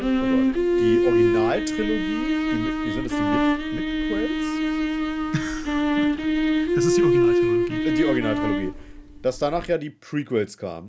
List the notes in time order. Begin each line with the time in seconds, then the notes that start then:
0.00 C4
0.54 F4
1.53 D#4
3.10 D4
3.58 D#4
5.65 D4
6.18 D#4
6.67 F4
7.69 D#4
8.20 D4